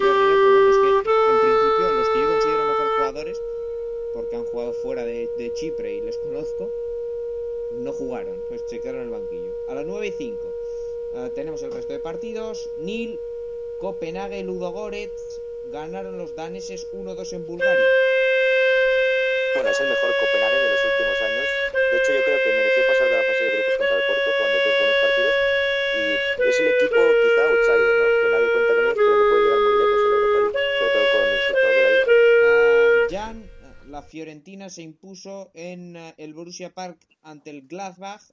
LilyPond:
\new Staff \with { instrumentName = "clarinet" } { \time 4/4 \tempo 4 = 58 g'4 a'2 ais'4~ | ais'1~ | ais'1~ | ais'1~ |
ais'4 c''2 cis''4~ | cis''4 c''2 cis''4~ | cis''4. b'8 ais'2 | gis'4. cis''4 c''8 ais'4 | }